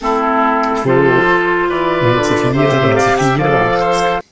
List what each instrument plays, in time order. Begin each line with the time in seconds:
0.01 bassoon A3, clarinet C4, oboe E4, flute A4
0.85 bassoon F3, clarinet F4, oboe A4, flute C5
1.68 bassoon E3, oboe B4, flute D5
2.14 bassoon D3
2.52 bassoon C3, clarinet G4, oboe C5, flute E5
2.95 oboe D5, flute F5
3.17 oboe E5, flute G5
3.37 bassoon F3, clarinet A4, oboe D5, flute F5
3.79 oboe C5